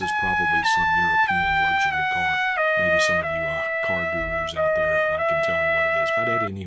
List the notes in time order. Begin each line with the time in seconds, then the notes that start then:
0.00 G#5
0.63 A5
1.27 G5
1.92 F#5
2.57 D#5
3.22 E5
4.55 D#5
5.17 E5